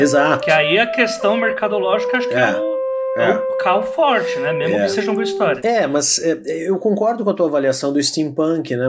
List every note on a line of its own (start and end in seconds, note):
0.00 0.39 C5
0.39 0.79 D5
0.83 1.20 E5
1.20 1.60 C5
1.60 2.40 B4
2.40 4.00 C5
4.03 4.81 B4
4.81 5.61 G4